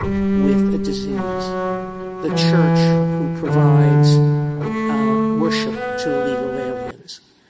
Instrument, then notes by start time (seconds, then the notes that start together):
double bass
0.02 G3
1.16 F#3
2.31 E3
3.48 D3
4.63 A3
5.74 B3